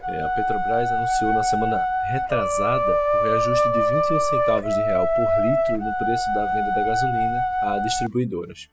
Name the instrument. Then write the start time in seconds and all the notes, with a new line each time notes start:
flute
0.00 F#5
2.29 D5
4.62 E5
5.78 F#5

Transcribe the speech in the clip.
É, a Petrobras anunciou na semana retrasada o reajuste de 21 centavos de real por litro no preço da venda da gasolina a distribuidoras.